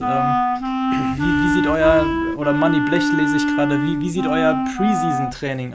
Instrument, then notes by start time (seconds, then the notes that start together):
clarinet
0.00 B3
0.59 C4
1.17 D4
1.78 E4
2.38 D4
4.14 C4
4.74 B3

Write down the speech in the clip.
Ähm, wie, wie, sieht euer, oder Money Blech lese ich gerade, wie, wie sieht euer Preseason-Training